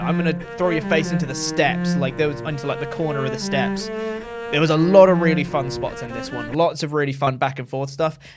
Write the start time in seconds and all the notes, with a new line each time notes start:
0.00 F3
0.42 A#3
0.62 A3
0.82 G3
1.03 F3
1.25 D#3
1.66 F3
2.09 A#2
2.50 A#3
3.01 A3
3.40 G3
3.80 A3
4.21 A#3
4.63 D#3
5.05 F3
5.47 A#2
5.89 A#3
6.09 C4
6.29 D4